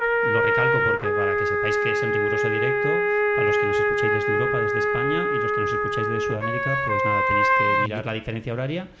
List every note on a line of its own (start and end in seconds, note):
0.00 0.98 A#4
1.03 6.40 G#4
6.40 6.89 C#5
6.89 7.86 C5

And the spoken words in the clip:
Lo recalco porque para que sepáis que es en riguroso directo, a los que nos escucháis desde Europa, desde España, y los que nos escucháis desde Sudamérica, pues nada, tenéis que mirar la diferencia horaria.